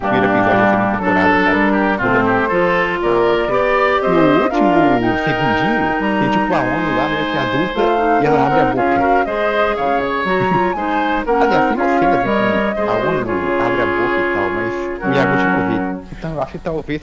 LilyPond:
<<
  \new Staff \with { instrumentName = "flute" } { \time 4/4 \tempo 4 = 120 g'2 a'4 ais'4 | c''2 d''2 | dis''4 f''4 g''2 | ais''4 gis''2~ gis''8 f''8~ |
f''8 fis''4 f''4 dis''4 f''8 | cis''8 ais''4 gis''4 fis''4 f''8~ | f''8 dis''2 cis''4.~ | cis''2 ais'2 | }
  \new Staff \with { instrumentName = "oboe" } { \time 4/4 d'2 a'4. g'8 | f'8 g'8 a'4 ais'4 d''4 | c''4 ais'2.~ | ais'4 c''2.~ |
c''8 ais'4 gis'8 ais'8 c''4 cis''8~ | cis''4. c''4 ais'4 gis'8 | cis''4. c''4 gis'4.~ | gis'2 fis'2 | }
  \new Staff \with { instrumentName = "clarinet" } { \time 4/4 ais2 d'2 | c'4 f'2 g'4~ | g'4 f'4 dis'2~ | dis'2.~ dis'8 f'8 |
dis'8 cis'8 dis'8 f'8 fis'8 gis'4.~ | gis'8 fis'8 f'8 dis'4 cis'8 dis'8 f'8~ | f'8 ais'4 gis'8 fis'8 f'4.~ | f'2 cis'2 | }
  \new Staff \with { instrumentName = "bassoon" } { \time 4/4 g,4 g4 fis4 g4 | a4 f4 ais4 b4 | c'4 d'4 dis'2 | g4 gis2~ gis8 a8~ |
a8 ais8 c'8 cis'4 gis4 cis8~ | cis8 fis4 gis4 ais8 c'8 cis'8~ | cis'8 g4 gis4 cis4.~ | cis2 fis2 | }
>>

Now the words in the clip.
primeiro episódio da segunda temporada, sabe? Muda Uhum. muito. Ah, ok. No último segundinho, tem tipo a ONU lá, meio que adulta, e ela abre a boca. Hum. Aliás, tem umas cenas em que a ONU abre a boca e tal, mas o Yaguchi não vê. Então eu acho que talvez